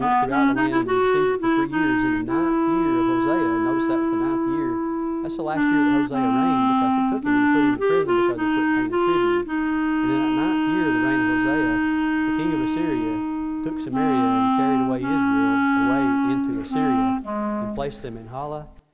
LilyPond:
\new Staff \with { instrumentName = "clarinet" } { \time 4/4 \tempo 4 = 108 b8 cis'8 dis'16 e'16 fis'4 e'8 dis'4 | e'1~ | e'2 d'4 c'4~ | c'4 d'4 g'8 f'8 dis'4 |
f'4 dis'2.~ | dis'1~ | dis'4 c'2 cis'4~ | cis'2 c'4 gis4 | }